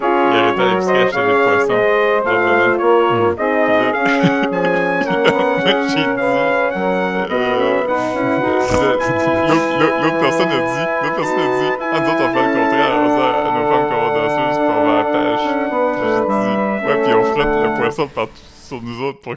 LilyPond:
<<
  \new Staff \with { instrumentName = "trumpet" } { \time 4/4 \tempo 4 = 107 cis''4. dis''8 f''4 dis''4 | f''4 cis''4 dis''4 f''8 fis''8 | gis''4 fis''2 f''4 | fis''4 dis''8 e''8 fis''2 |
gis''1 | a''4 gis''4 a''4 fis''4~ | fis''1~ | fis''4 e''2 fis''4 | }
  \new Staff \with { instrumentName = "saxophone" } { \time 4/4 gis'4 ais'8 c''8 cis''4 c''4~ | c''4 ais'4 gis'2~ | gis'4 ais'4 gis'8 ais'8 b'4 | ais'4 fis'4 b'2~ |
b'1~ | b'2 a'2~ | a'1 | b'2 a'2 | }
  \new Staff \with { instrumentName = "horn" } { \time 4/4 f'4 fis'4 gis'2 | f'2 dis'4 cis'4~ | cis'1~ | cis'4 b8 cis'8 dis'8 e'8 fis'8 dis'8 |
e'1 | fis'4 e'2 d'4~ | d'1~ | d'2 cis'4 a4 | }
  \new Staff \with { instrumentName = "bassoon" } { \time 4/4 cis'4 fis4 cis4 gis4 | a4 ais4 c'4 cis'4 | f4 ais8 b8 cis'4 cis4 | fis4 b4. cis'8 dis'8 b8 |
e'2 e4 e'4 | dis'4 e'4 cis'4 d'4 | d2 d'4. cis'8 | b8 a8 g4 a4 d4 | }
>>